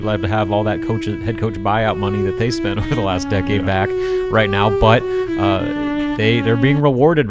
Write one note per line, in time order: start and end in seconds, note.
0.01 1.84 E4
1.84 2.46 F#4
2.47 2.78 E4
2.79 3.08 D#4
3.08 3.69 C#4
3.73 4.34 F#4
4.34 4.96 G4
4.97 5.27 F#4
5.27 5.58 E4
5.58 6.19 D4
6.19 6.80 C#4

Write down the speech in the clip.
love to have all that coach head coach buyout money that they spent over the last decade yeah. back right now, but uh, they they're being rewarded